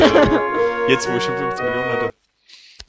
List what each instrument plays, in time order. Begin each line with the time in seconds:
0.00 tuba C#4, trombone F4, horn G#4, trumpet C#5
0.54 tuba A#3, horn A#4
1.04 tuba F#3, trombone F#4
1.57 tuba B3, horn B4, trumpet D#5
1.85 horn A#4